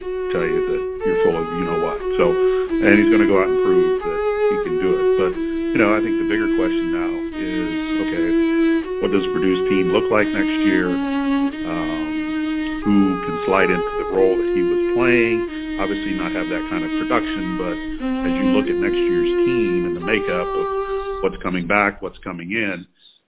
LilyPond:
\new Staff \with { instrumentName = "viola" } { \time 4/4 \tempo 4 = 90 fis'4. a'8 gis'4 fis'4 | e'4 fis'4 gis'4 fis'4 | e'2. dis'4~ | dis'16 e'4 fis'2 dis'8.~ |
dis'16 cis'4 dis'2 gis'8.~ | gis'4~ gis'16 f'2 dis'8.~ | dis'2. c'4 | f'2 g'2 | }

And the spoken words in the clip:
tell you that you're full of you know what. So and he's going to go out and prove that he can do it. But you know, I think the bigger question now is, okay, what does Purdue's team look like next year? Um, who can slide into the role that he was playing? Obviously, not have that kind of production, but as you look at next year's team and the makeup of what's coming back, what's coming in,